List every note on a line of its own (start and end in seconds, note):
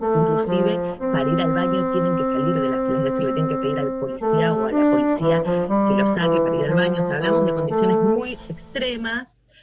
0.00 0.46 A3
0.46 0.95 F3
0.99 4.20 C4
4.20 4.69 A3
4.70 5.19 D4
5.19 5.44 E3
5.44 5.68 F3
5.68 6.17 G3
6.18 6.67 E3
6.67 7.16 F3
7.19 7.68 E3
7.68 8.18 A3